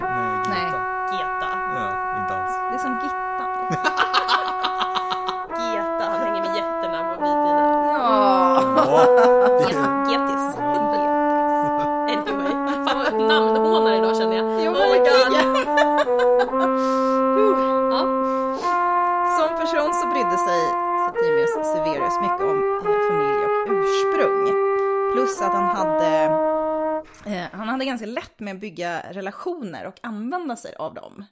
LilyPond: \new Staff \with { instrumentName = "trombone" } { \time 4/4 \tempo 4 = 71 fis'1~ | fis'2~ fis'8 e'4.~ | e'8 d'4 c'4 b4 cis'8~ | cis'8 d'2 cis'4 a8~ |
a4. b8 c'8 d'8 b8 c'8~ | c'2 f'4 e'8 f'8~ | f'4 ais'8 dis'8 f'8 g'8 gis'4 | g'2 f'8 dis'4. | }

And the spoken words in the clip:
Nej, Geta. Nej. Geta. Ja, inte alls. Det är som Gittan. Liksom. Geta, han hänger med getterna på fritiden. Liksom. Ja, det getis. Ja. Getis. Anyway. Fan vad namnhånar idag känner jag. Ja, oh my god. Ja. Som person så brydde sig Septimius Severus mycket om eh, familj och ursprung. Plus att han hade, eh, han hade ganska lätt med att bygga relationer och använda sig av dem.